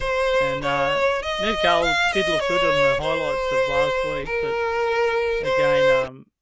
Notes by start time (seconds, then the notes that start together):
0.00 C5
0.62 C#5
1.22 D#5
1.82 F5
2.12 D#5
2.39 C#5
3.02 C5
4.25 A#4
5.43 C5